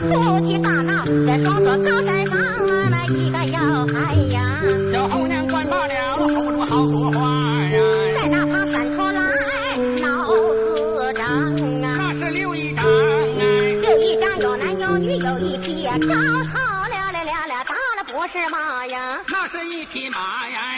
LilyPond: \new Staff \with { instrumentName = "tuba" } { \time 4/4 \tempo 4 = 117 e2 d4 g4~ | g8 fis8 g8 b,8 c4 d4 | g,4 g4 c'4 cis'4 | d'4 d2 a4 |
d'2 cis'4 b4 | a2 d2~ | d4 a4 gis4 a4 | gis8 fis8 f4 fis4 dis4 | }